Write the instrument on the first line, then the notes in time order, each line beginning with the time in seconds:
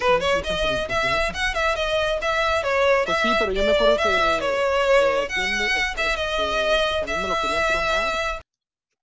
violin
0.00 B4
0.20 C#5
0.44 D#5
0.88 E5
1.34 F#5
1.54 E5
1.75 D#5
2.21 E5
2.63 C#5
3.06 E5
3.55 D5
3.98 E5
4.40 C#5
5.28 F#5
5.97 E5
6.15 D#5
7.07 E5